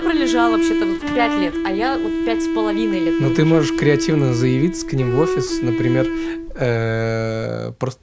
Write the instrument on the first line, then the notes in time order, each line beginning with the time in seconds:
viola
0.00 E4
1.01 D4
1.52 E4
4.97 F#4
5.49 E4